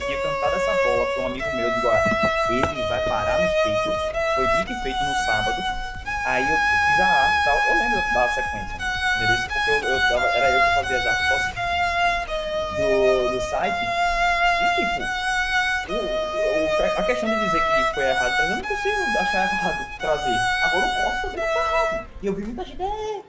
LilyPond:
\new Staff \with { instrumentName = "violin" } { \time 4/4 \tempo 4 = 87 cis''2 e''2 | dis''2 e''8. fis''4~ fis''16~ | fis''8. gis''2.~ gis''16~ | gis''8. fis''4 gis''8 fis''8 f''4 fis''16~ |
fis''8. f''4 dis''2 f''16~ | f''4.~ f''16 fis''4~ fis''16 dis''4~ | dis''4 e''4 fis''4 gis''4~ | gis''4 fis''2 e''4 | }